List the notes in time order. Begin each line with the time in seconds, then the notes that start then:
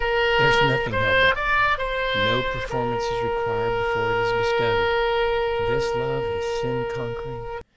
0.00 A#4
0.92 C5
1.35 D5
1.77 C5
2.69 A#4